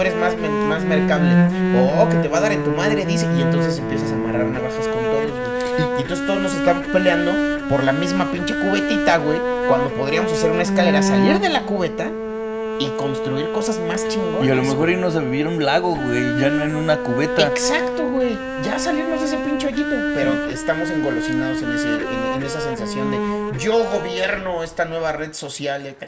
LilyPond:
\new Staff \with { instrumentName = "cello" } { \time 4/4 \tempo 4 = 79 a8 gis8 fis8 f8 fis8 e8 d4 | e4 a,4 a4 b4 | cis'4 d'4 cis'4 d'4 | b4 a4 g4 a4~ |
a1~ | a4 d'4 b2 | c'2 d'4 dis'4~ | dis'8 d'8 c'8 ais8 gis4 ais4 | }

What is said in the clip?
eres más, más mercable. O que te va a dar en tu madre, dice, y entonces empiezas a amarrar navajas con todos, güey. Y, entonces todos nos están peleando por la misma pinche cubetita, güey, cuando podríamos hacer una escalera, salir de la cubeta y construir cosas más chingonas. Y a lo mejor güey. irnos a vivir a un lago, güey, ya no en una cubeta. Exacto, güey. Ya salirnos de ese pinche hoyito. Pero estamos engolosinados en, ese, en, en esa sensación de yo gobierno esta nueva red social.